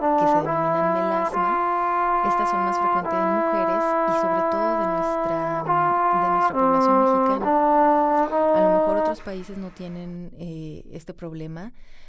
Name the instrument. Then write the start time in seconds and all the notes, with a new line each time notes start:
trombone
0.00 D4
0.45 E4
1.32 F4
3.04 E4
5.66 F4
6.52 C4
7.43 D4
8.30 D#4